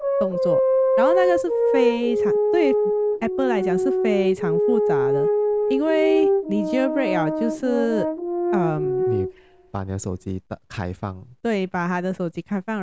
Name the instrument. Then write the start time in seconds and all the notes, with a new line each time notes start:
horn
0.00 C#5
0.30 C5
1.46 A#4
2.02 G#4
3.21 F#4
4.37 G#4
5.84 G4
6.42 D#4
7.59 C#4
7.87 D#4
8.17 F4
8.74 F#4